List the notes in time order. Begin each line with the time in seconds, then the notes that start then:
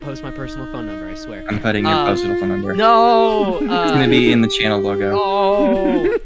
0.01 D#4
1.77 F4
2.63 G4
3.52 G#4
4.38 G4
5.74 F4